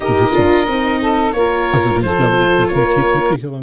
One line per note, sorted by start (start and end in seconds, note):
0.00 0.32 D#4
0.00 0.32 G4
0.00 1.01 A#4
0.00 1.31 D#5
0.32 0.67 D4
0.32 0.65 F4
0.67 1.33 C4
0.67 1.35 D#4
1.01 1.35 A4
1.31 2.00 A#3
1.31 3.36 F4
1.31 2.03 A#4
1.31 1.99 C#5
2.00 2.67 F3
2.00 2.71 A4
2.00 2.67 C5
2.67 3.36 A#3
2.67 3.36 A#4
2.67 3.34 C#5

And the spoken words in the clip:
Buddhismus. Also ich glaube, das sind viel glücklichere